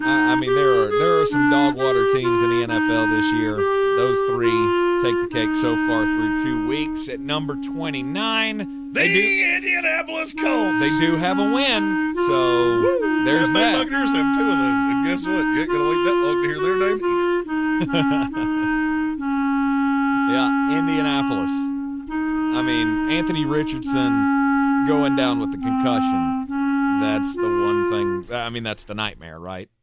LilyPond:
\new Staff \with { instrumentName = "clarinet" } { \time 4/4 \tempo 4 = 68 dis'8 g'8 gis'8 d'8 g'8 f'8 dis'4 | g'4 f'4 dis'2 | cis'2.~ cis'8. dis'16~ | dis'8. cis'8 dis'8 f'4 dis'4 cis'16~ |
cis'4~ cis'16 dis'8 f'4 fis'8 f'8 dis'16~ | dis'16 cis'8 dis'4 cis'2~ cis'16~ | cis'4 dis'2 cis'4~ | cis'4 c'4 cis'4 f'4 | }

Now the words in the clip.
Uh, I mean, there are there are some dog water teams in the NFL this year. Those three take the cake so far through two weeks. At number twenty nine, The they do Indianapolis Colts. they do have a win. So Woo! there's Tampa that. Buccaneers have two of those, and guess what? You ain't gonna wait that long to hear their name either. yeah, Indianapolis. I mean, Anthony Richardson going down with the concussion. That's the one thing. I mean, that's the nightmare, right?